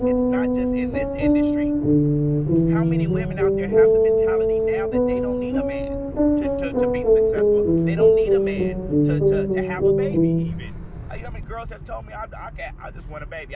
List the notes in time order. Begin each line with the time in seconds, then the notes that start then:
0.00 B3
0.92 C#4
1.20 D4
1.83 D3
2.48 E3
3.08 F#3
3.38 G3
3.71 A3
4.92 B3
5.52 C#4
6.16 D4
6.42 C#4
6.74 B3
7.03 A3
7.35 G#3
7.64 E3
7.98 A3
8.26 G3
8.58 F#3
8.89 D3
9.20 G3
9.48 F#3
9.80 G3
10.13 E3